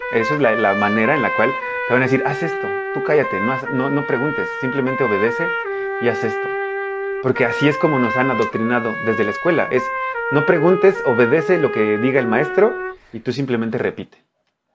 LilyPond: \new Staff \with { instrumentName = "trumpet" } { \time 4/4 \tempo 4 = 148 b'8 c''8 d''4. c''4. | b'4 g'2. | c''4 ais'2. | c''4 ais'4 g'2~ |
g'2 ais'4 c''4~ | c''4 cis''2. | c''4 ais'4 gis'4 ais'4 | gis'2 fis'2 | }